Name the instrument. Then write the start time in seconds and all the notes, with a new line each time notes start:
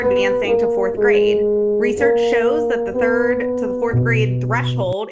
tuba
0.01 B3
0.46 A#3
0.96 G#3
1.99 A#3
2.93 B3
3.92 B2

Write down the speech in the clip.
advancing to fourth grade. Research shows that the third to the fourth grade threshold